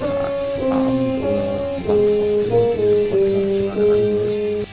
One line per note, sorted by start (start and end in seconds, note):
0.00 0.60 C#4
0.60 1.21 C4
1.21 1.83 C#4
1.85 2.47 G#3
2.50 2.76 A#3
2.76 3.06 G#3
3.11 3.73 G3
3.74 4.64 G#3